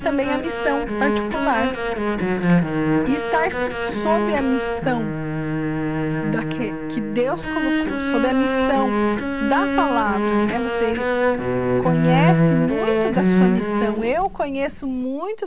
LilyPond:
\new Staff \with { instrumentName = "cello" } { \time 4/4 \tempo 4 = 137 cis'8 c'8 ais4 gis4 cis'8 c'8 | ais8 gis8 fis8 f8 dis4 ais4 | b8 ais8 gis4 ais4 dis4~ | dis1~ |
dis4 dis'4 cis'4 c'4 | gis4 cis'2 gis4 | ais4 b4 b,4 e4~ | e4 a4 fis4 gis4 | }